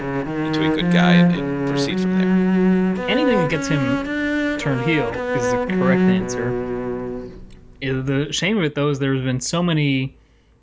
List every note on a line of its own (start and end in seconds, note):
0.00 0.25 C#3
0.25 0.79 D#3
0.79 1.33 F3
1.35 1.89 C#3
1.90 2.96 F#3
2.96 3.50 B3
3.51 4.05 C#4
4.05 4.59 D4
4.59 5.13 A#3
5.14 5.67 B3
5.67 6.20 F#3
6.20 7.28 B2